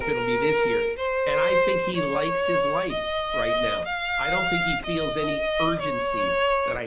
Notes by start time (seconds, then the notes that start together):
0.00 A#4
0.97 C5
1.94 C#5
2.89 D#5
3.84 F5
4.83 D#5
5.79 C#5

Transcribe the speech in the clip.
if it'll be this year. And I think he likes his life right now. I don't think he feels any urgency that I